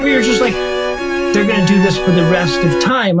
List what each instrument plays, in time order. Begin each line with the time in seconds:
0.00 cello D4, viola F#4, violin A4 F#5
0.27 cello C#4
0.50 cello B3, violin D5 G#5
0.96 cello C#4, viola F4, violin C#5
1.46 cello F#3, viola F#4, violin A5
1.92 cello B3, violin D5 G#5
2.40 cello C#4, viola F4, violin C#5
2.67 violin B4